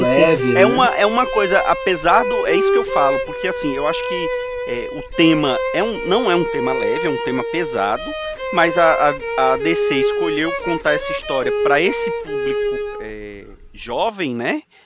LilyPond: \new Staff \with { instrumentName = "violin" } { \time 4/4 \tempo 4 = 147 b'4 g'4 c''2~ | c''4 b'4 g'4 c''4 | b'1~ | b'8 c''2 ais'4.~ |
ais'2.~ ais'8 dis''8~ | dis''8 c''2 ais'4 gis'8~ | gis'4. cis''8 ais'8 c''8 cis''8 dis''8 | gis'4 ais'4 gis'2 | }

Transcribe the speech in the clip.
leve. É, né? uma, é uma coisa, apesar do. É isso que eu falo, porque assim, eu acho que é, o tema é um, não é um tema leve, é um tema pesado, mas a, a, a DC escolheu contar essa história para esse público é, jovem, né?